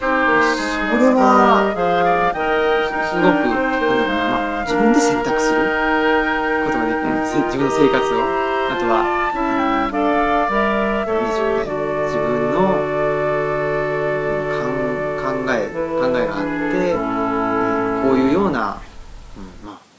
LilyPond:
<<
  \new Staff \with { instrumentName = "flute" } { \time 4/4 \tempo 4 = 103 c''4. d''8 dis''4 f''4 | g''2. f''4~ | f''4 g''2.~ | g''4 ais''2 a''4~ |
a''8 g''8 f''4 e''2 | d''1~ | d''2. b'4~ | b'8 a'2.~ a'8 | }
  \new Staff \with { instrumentName = "oboe" } { \time 4/4 g'4 gis'4 ais'4 c''8 d''8 | dis''4 ais'4 c''2 | ais'1~ | ais'4 dis''4 c''4. d''8 |
e''4 d''2 cis''4 | a'1~ | a'1 | gis'4 e'2. | }
  \new Staff \with { instrumentName = "clarinet" } { \time 4/4 dis'2 g'4 gis'4 | ais'4 dis'2. | d'4 dis'2.~ | dis'8 f'8 g'2 f'4 |
e'4 a'4 ais'4 a'8 g'8 | fis'1~ | fis'2. e'4 | d'4 cis'2. | }
  \new Staff \with { instrumentName = "bassoon" } { \time 4/4 c'8 ais8 gis4 g4 f4 | dis4 dis'8 d'8 c'8 ais8 gis4 | ais4 dis2. | dis'4 dis4 e'4 f'4 |
cis'4 d'4 g4 a4 | d1~ | d2. e4~ | e4 a,2. | }
>>